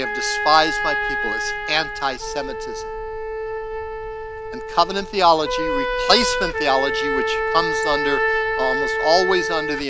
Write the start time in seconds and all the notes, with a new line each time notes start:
0.01 G#4
2.19 A4
5.44 B4
6.53 A4